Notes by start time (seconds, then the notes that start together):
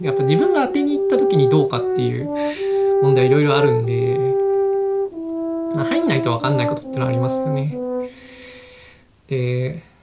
0.00 G4
0.66 F#4
0.88 G4
1.71 F#4
2.18 D4
2.56 G4
3.40 A4
3.83 G4
5.12 E4
6.39 D4
6.82 C4
7.70 B3